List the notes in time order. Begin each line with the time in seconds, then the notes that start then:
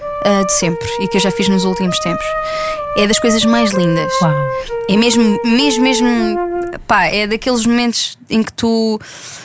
0.00 D5
0.61 A#4
1.85 D#5
2.76 D5
3.08 D#5
3.40 D5
3.72 C5
4.68 A#4
5.58 A4
6.15 F4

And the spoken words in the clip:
uh, de sempre e que eu já fiz nos últimos tempos. É das coisas mais lindas. Uau. É mesmo, mesmo, mesmo. Pá, é daqueles momentos em que tu